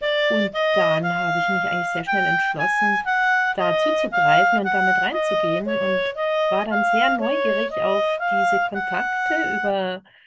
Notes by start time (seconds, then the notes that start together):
0.01 D5
0.53 D#5
1.02 F5
2.05 G5
2.57 G#5
3.04 F#5
3.57 D#5
4.11 F5
4.63 F#5
5.11 D#5
5.65 C#5
6.15 D#5
6.69 F5
7.19 C#5
7.70 D#5
8.18 F5
8.73 F#5